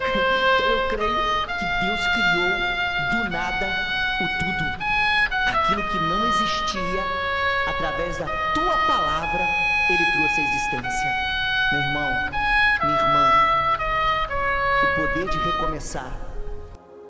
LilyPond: \new Staff \with { instrumentName = "oboe" } { \time 4/4 \tempo 4 = 122 c''2 dis''4 f''4~ | f''2~ f''8. fis''4~ fis''16~ | fis''4.~ fis''16 gis''4 fis''8 e''8 dis''16~ | dis''4.~ dis''16 cis''2~ cis''16~ |
cis''8. dis''2 gis''4~ gis''16~ | gis''2 fis''2~ | fis''4 gis''4 e''2 | dis''4 cis''2 dis''4 | }